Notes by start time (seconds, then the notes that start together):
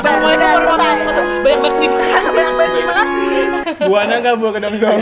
0.00 B3 D#4 F#4 D#5
0.74 G#3 G#4 B4
1.10 F4
1.47 A#3 C#4 F#4 F#5
2.19 B3 D#5 G#5
2.93 C#4 F4 C#5
3.30 G#4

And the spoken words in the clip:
Assalamualaikum warahmatullahi wabarakatuh. Banyak-banyak terima kasih. Banyak-banyak terima kasih. Buana enggak buah kedam dong.